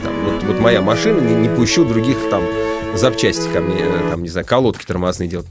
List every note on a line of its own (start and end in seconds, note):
0.00 0.40 G#3
0.00 0.84 B3
0.00 0.42 E4
0.00 1.67 D5
0.40 0.81 F#3
0.40 0.84 F#4
0.81 1.64 E3
0.81 3.75 E4
0.81 1.67 G#4
1.67 3.34 A3
1.67 3.34 A4
1.67 3.34 C#5
3.34 4.15 E3
3.34 4.15 G#4
3.34 4.15 B4
3.75 4.15 D4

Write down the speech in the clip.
Там, вот, вот моя машина, не, не пущу других там запчасти ко мне, э, там, не знаю, колодки тормозные делать.